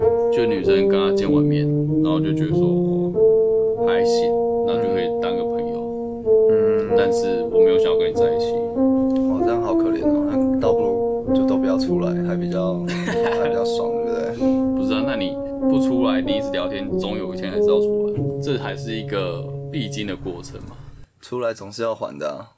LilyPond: \new Staff \with { instrumentName = "tuba" } { \time 4/4 \tempo 4 = 96 ais4 g4 d4 dis4 | f4 a4 ais2~ | ais2 a4 ais4 | a4 ais4 c'4 f'8 e'8 |
d'8 c'8 ais4 c'4 f4~ | f4 ais2 c'4 | cis'4 c'4 cis'4 fis4 | gis4 cis2. | }